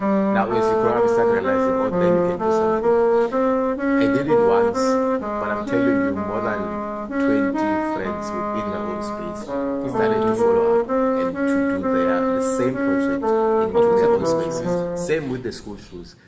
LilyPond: \new Staff \with { instrumentName = "bassoon" } { \time 4/4 \tempo 4 = 127 g4 a4 ais4 c'4 | f4 a4 ais4 c'4 | cis'4 ais4 c'4 gis4 | cis'4 gis2 cis'4 |
dis'4 gis2. | cis4 a4 ais4 c'4 | cis'4 c'2 cis'4 | a4 ais4 e4 f4 | }